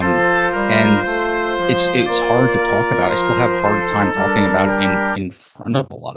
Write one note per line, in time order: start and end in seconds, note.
0.00 0.53 F3
0.00 3.88 F4
0.00 0.52 A4
0.00 2.05 C5
0.52 1.05 G3
0.52 1.03 A#4
1.03 1.57 A3
1.03 2.58 C5
1.58 2.07 F3
2.05 3.08 A#3
2.05 3.08 D5
2.59 3.62 A#4
3.08 4.12 F3
3.08 4.13 C5
3.62 4.66 A4
3.88 4.14 D#4
4.14 5.16 G3
4.14 5.16 D4
4.14 5.16 A#4
4.66 5.16 G4